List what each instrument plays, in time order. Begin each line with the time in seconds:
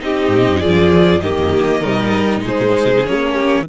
0.00 cello C4, viola D#4, violin G4 D#5
0.60 cello F3, viola F4, violin G#4 D5
1.20 cello D#3, viola A#3, violin G4 D#5
1.80 cello G3, viola D#4, violin A#4
2.40 cello G#3, violin G#4
2.47 violin C5
3.06 cello A#3, viola C#4, violin C#5
3.32 violin G4